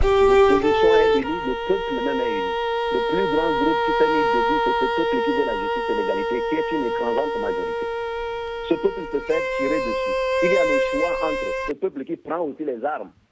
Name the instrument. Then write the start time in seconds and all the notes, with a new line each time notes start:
violin
0.02 G4
0.62 A4
1.23 A#4
9.29 C5